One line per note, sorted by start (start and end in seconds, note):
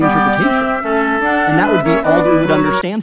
0.00 0.40 G3
0.00 0.38 B3
0.00 0.82 G4
0.00 0.39 D5
0.38 0.79 C4
0.38 0.81 C4
0.38 1.22 E5
0.81 1.19 A3
0.81 1.21 C#4
0.81 1.62 A4
1.19 1.60 D4
1.19 1.82 D4
1.19 1.62 F#5
1.62 1.83 G#3
1.62 1.83 B4
1.62 2.03 E5
1.82 2.01 A#3
1.82 2.02 C#4
1.82 2.03 C#5
2.01 2.42 B3
2.01 2.25 D4
2.01 2.23 F#4
2.01 2.44 D5
2.24 2.45 E4
2.24 2.64 B4
2.42 2.81 F#3
2.42 2.81 F#4
2.42 2.81 C#5
2.64 2.81 A#4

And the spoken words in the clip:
interpretation. And that would be all that we would understand